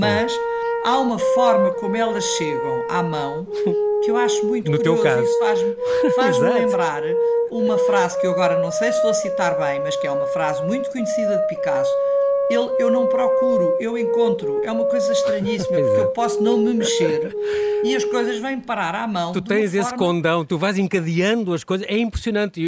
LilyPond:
\new Staff \with { instrumentName = "horn" } { \time 4/4 \tempo 4 = 104 ais'2 c''4 ais'4~ | ais'2 gis'2 | ais'2 b'2 | ais'4 b'4 cis''4 dis''4 |
cis''2. dis''4 | cis''2 c''2 | ais'4 gis'8 cis''4~ cis''16 ais'16 c''4 | gis'4 ais'4 gis'2 | }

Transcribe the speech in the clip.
mas há uma forma como elas chegam à mão que eu acho muito no curioso. Teu caso. Isso faz-me faz lembrar uma frase que eu agora não sei se vou citar bem, mas que é uma frase muito conhecida de Picasso, ele, eu não procuro, eu encontro. É uma coisa estranhíssima, porque é. eu posso não me mexer e as coisas vêm parar à mão. Tu tens esse condão, tu vais encadeando as coisas, é impressionante.